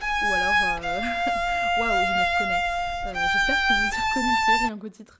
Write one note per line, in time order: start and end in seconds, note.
0.00 0.78 G#5
0.82 3.13 F5
3.13 3.91 G5
3.91 4.69 A5